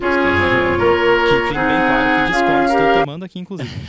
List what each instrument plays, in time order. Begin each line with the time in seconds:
0.00 bassoon C#4, clarinet F4, oboe G#4, flute C#5
0.39 bassoon C4
0.78 bassoon A#3, oboe A#4
1.51 bassoon C4, clarinet D#4, oboe G#4, flute F#5
2.30 bassoon C#4, clarinet F4, flute F5
2.69 clarinet G4, oboe A#4